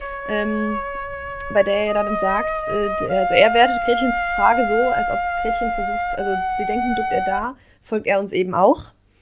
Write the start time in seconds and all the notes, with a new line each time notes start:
0.00 C#5
1.85 D#5
3.08 F5
6.16 F#5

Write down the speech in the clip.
Ähm, bei der er dann sagt, äh, also er wertet Gretchens Frage so, als ob Gretchen versucht, also sie denken, duckt er da, folgt er uns eben auch.